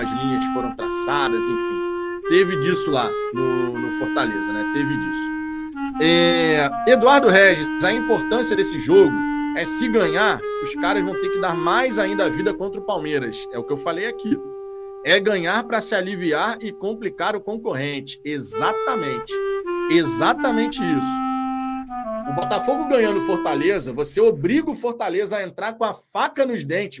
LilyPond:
\new Staff \with { instrumentName = "clarinet" } { \time 4/4 \tempo 4 = 81 c'4 f'2 g'4 | gis'8 f'8 dis'2~ dis'8. cis'16 | c'4 ais4 dis'2 | d'4 dis'8 g'8 gis'8 d'8 g'8 f'8 |
dis'4 g'2.~ | g'1~ | g'4 a'4 g'8 f'8 e'8 d'8 | c'4. b16 a16 b4 e'4 | }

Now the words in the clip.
as linhas foram traçadas, enfim. Teve disso lá no, no Fortaleza, né? Teve disso. É, Eduardo Regis, a importância desse jogo é se ganhar, os caras vão ter que dar mais ainda a vida contra o Palmeiras. É o que eu falei aqui. É ganhar para se aliviar e complicar o concorrente. Exatamente. Exatamente isso. O Botafogo ganhando Fortaleza, você obriga o Fortaleza a entrar com a faca nos dentes,